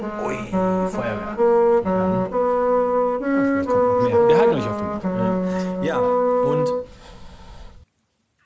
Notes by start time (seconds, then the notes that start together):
0.00 G#3
0.51 F#3
0.91 G#3
1.36 A#3
1.83 F#3
2.31 B3
3.19 C#4
3.64 B3
4.10 A#3
4.54 G#3
5.02 F#3
5.91 B3